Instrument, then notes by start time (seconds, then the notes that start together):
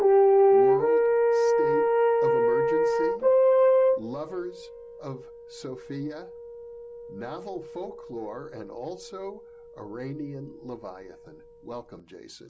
horn
0.00 G4
0.79 A#4
3.22 C5
4.01 A#4